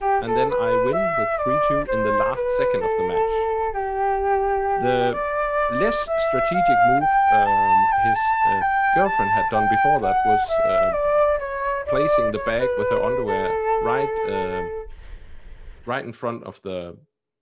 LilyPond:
\new Staff \with { instrumentName = "flute" } { \time 4/4 \tempo 4 = 129 g'8 a'8 b'4 e''4 d''4 | c''4 b'4 a'2 | g'2. d''4~ | d''4 e''4 f''4 g''4 |
a''4 g''8 a''4 g''4 a''8~ | a''8 g''4 fis''4 e''4 d''8~ | d''8 cis''4 d''4 cis''8 b'4~ | b'8 a'2.~ a'8 | }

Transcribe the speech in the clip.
and then I win with three two in the last second of the match. The less strategic move um, his uh, girlfriend had done before that was uh, placing the bag with her underwear right uh, right in front of the